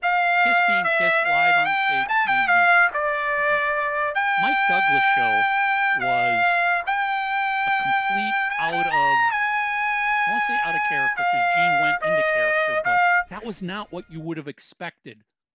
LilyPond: \new Staff \with { instrumentName = "trumpet" } { \time 4/4 \tempo 4 = 145 f''2 e''4 f''4 | g''4 a''8 g''8 f''4 d''4~ | d''2 g''2~ | g''2~ g''8 f''4.~ |
f''8 g''2.~ g''8~ | g''8 gis''8 g''8 ais''4 gis''4.~ | gis''2. f''4~ | f''4 dis''2 f''4 | }